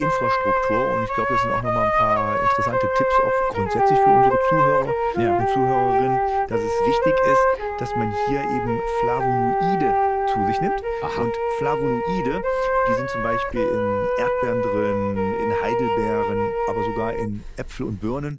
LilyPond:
\new Staff \with { instrumentName = "flute" } { \time 4/4 \tempo 4 = 111 c''2 cis''4 dis''4 | cis''4 c''4. ais'16 gis'16 g'4 | c''4 ais'8 f'8 g'2 | ais'4 c''4 gis'2 |
ais'4 g'2. | ais'2. c''4 | cis''4 b'2. | ais'1 | }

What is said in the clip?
Infrastruktur und ich glaube, das sind auch noch mal ein paar interessante Tipps auch grundsätzlich für unsere Zuhörer Ja. und Zuhörerinnen, dass es wichtig ist, dass man hier eben Flavonoide zu sich nimmt. Aha. Und Flavonoide, die sind zum Beispiel in Erdbeeren drin, in Heidelbeeren, aber sogar in Äpfel und Birnen,